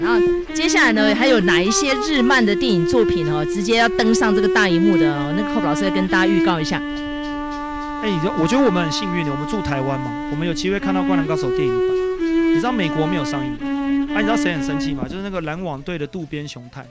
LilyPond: \new Staff \with { instrumentName = "viola" } { \time 4/4 \tempo 4 = 128 f'4 dis'4 cis'8 dis'8 f'8 g'8 | gis'8 fis'8 f'2. | fis'2 e'4 d'4~ | d'4 e'4 d'2~ |
d'1~ | d'2. cis'4 | fis'2 e'4 d'4~ | d'4 cis'4 d'4 cis'4 | }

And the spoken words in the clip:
然后接下来呢，还有哪一些日漫的电影作品哈，直接要登上这个大荧幕的哦？那个 Cob 老师要跟大家预告一下。哎，你知道，我觉得我们很幸运的，我们住台湾嘛，我们有机会看到《灌篮高手》电影版。你知道美国没有上映啊？你知道谁很生气吗？就是那个篮网队的渡边雄太。